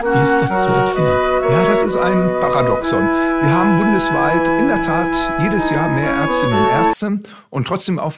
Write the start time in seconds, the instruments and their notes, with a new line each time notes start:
0.00 bassoon A#3, clarinet C#4, oboe F#4, flute F#5
0.48 bassoon F#3, clarinet F#4, oboe A#4
0.94 bassoon B3, oboe B4, flute D#5
1.40 bassoon A#3, oboe C#5, flute E5
1.86 bassoon B3, oboe B4, flute D#5
2.80 clarinet E4, bassoon E4, flute G#5
4.18 bassoon E3
5.09 bassoon E4
5.56 bassoon D#4
6.01 bassoon C#4, oboe C#5
6.26 bassoon B3
6.48 bassoon A3, clarinet F#4, flute A5
6.74 clarinet E4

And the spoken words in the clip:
Wie ist das zu erklären? Ja, das ist ein Paradoxon. Wir haben bundesweit in der Tat jedes Jahr mehr Ärztinnen und Ärzte und trotzdem auf